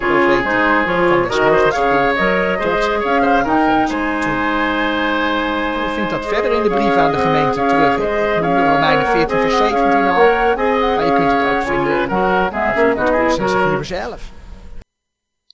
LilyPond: <<
  \new Staff \with { instrumentName = "flute" } { \time 4/4 \tempo 4 = 139 cis''4 c''4 cis''4 dis''4 | f''4 dis''2 f''4 | g''4 gis''2.~ | gis''2~ gis''8 dis''4 f''8~ |
f''8 fis''4 f''4 dis''4 f''8~ | f''8 fis''4 gis''8 fis''8 f''4 fis''8~ | fis''8 gis''8 fis''8 f''4 fis''8 gis''4 | fis''4 e''4 dis''4 cis''4 | }
  \new Staff \with { instrumentName = "oboe" } { \time 4/4 gis'2. ais'8 c''8 | cis''2 c''4 cis''8 c''8 | ais'4 c''2.~ | c''2.~ c''8 cis''8~ |
cis''8 dis''4 cis''4 c''4 cis''8~ | cis''4. dis''4 cis''4.~ | cis''8 dis''4 cis''2 b'8 | ais'4 gis'4 fis'8 gis'8 ais'4 | }
  \new Staff \with { instrumentName = "clarinet" } { \time 4/4 f'4 dis'4 f'4 fis'4 | gis'4 ais'4 gis'2 | dis'1~ | dis'2~ dis'8 gis'4.~ |
gis'1~ | gis'8 ais'4 gis'2 ais'8~ | ais'8 gis'2~ gis'8 f'4 | fis'4 b8 cis'8 dis'8 e'8 fis'4 | }
  \new Staff \with { instrumentName = "bassoon" } { \time 4/4 cis4 gis4 f4 dis4 | cis4 fis4 gis4 cis'4 | dis'4 gis2.~ | gis2.~ gis8 cis'8~ |
cis'8 c'4 cis'4 gis4 cis'8~ | cis'8 c'8 ais8 c'4 cis'4 ais8~ | ais8 c'4 cis'4. cis4 | fis4 gis8 ais8 b4 fis4 | }
>>